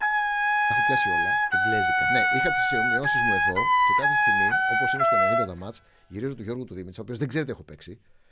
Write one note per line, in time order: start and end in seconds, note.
0.00 1.50 G#5
1.50 3.02 F#5
3.02 3.52 G#5
3.55 4.02 B5
4.02 4.50 G#5
4.50 4.99 F#5
4.99 5.49 E5